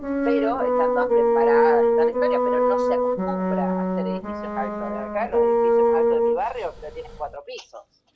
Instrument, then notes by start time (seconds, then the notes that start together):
bassoon
0.00 C#4
0.56 B3
1.08 A#3
2.11 B3
3.16 F#3
4.22 G#3
5.31 A#3